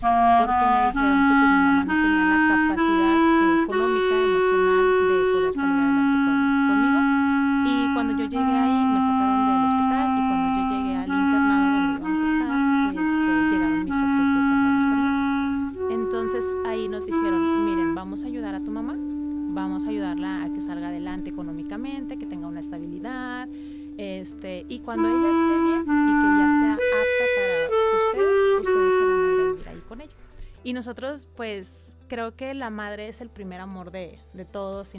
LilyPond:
\new Staff \with { instrumentName = "clarinet" } { \time 4/4 \tempo 4 = 65 ais8 b8 cis'4 dis'4 e'4 | fis'2 cis'2~ | cis'4 c'2. | cis'4 dis'8 cis'8 dis'4 cis'4~ |
cis'4 fis'4. e'4 d'8~ | d'1~ | d'2. e'4 | d'4 b'4 a'8 g'8 fis'4 | }